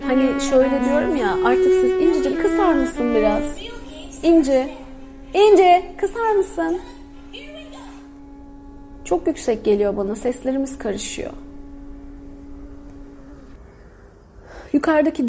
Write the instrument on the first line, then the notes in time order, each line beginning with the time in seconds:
viola
0.01 C#4
0.59 B3
1.18 F#4
2.33 E4
2.95 D4
3.53 C#4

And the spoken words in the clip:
hani şöyle diyorum ya artık siz İnci'cim kısar mısın biraz? İnci, İnci kısar mısın? Çok yüksek geliyor bana seslerimiz karışıyor. Yukarıdaki